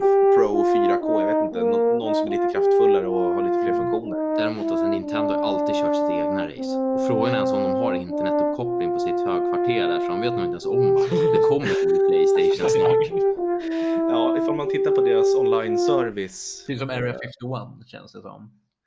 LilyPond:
\new Staff \with { instrumentName = "horn" } { \time 4/4 \tempo 4 = 119 g'4 f'4 dis'4 ais4 | dis'8 f'8 g'4 f'2 | dis'4 e'4 d'2~ | d'4 c'2. |
d'4 f'2.~ | f'4 g'4 a'4 g'4~ | g'4 a'4 g'8 f'8 e'4~ | e'4 g'2 f'4 | }